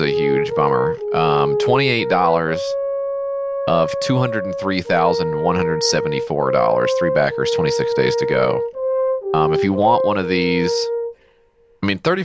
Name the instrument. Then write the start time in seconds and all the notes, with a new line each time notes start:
horn
0.00 G#4
0.48 A#4
0.97 G#4
1.97 A#4
2.19 B4
2.44 C#5
4.85 A#4
6.35 C5
7.28 A#4
8.73 C5
9.21 G4
9.71 C5
10.19 A#4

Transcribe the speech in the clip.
a huge bummer. Um, twenty eight dollars of two hundred and three thousand one hundred seventy four dollars. Three backers, twenty six days to go. Um, if you want one of these, I mean, 30